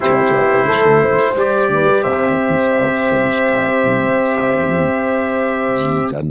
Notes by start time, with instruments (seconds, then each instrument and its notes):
0.00 tuba C4, trombone E4, horn G4, trumpet C5
0.36 tuba B3
0.65 tuba A3, horn A4
1.01 horn C5
1.35 tuba G3, trombone G4, trumpet D5
1.73 horn B4
2.03 tuba C4, horn C5, trumpet E5